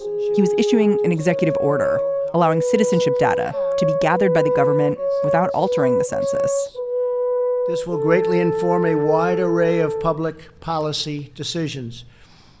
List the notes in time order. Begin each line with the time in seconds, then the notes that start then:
0.00 G#4
1.17 C#5
2.35 B4
3.50 C#5
4.08 B4
4.96 C#5
5.57 B4
6.08 C#5
6.74 B4
7.89 A4